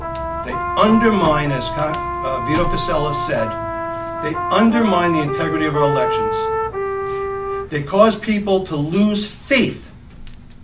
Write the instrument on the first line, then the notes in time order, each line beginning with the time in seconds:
trombone
0.00 E4
0.51 F4
1.45 E4
1.89 F4
3.37 E4
4.33 F4
4.70 D4
4.80 E4
5.01 F4
5.26 G4
5.73 A4
6.72 G4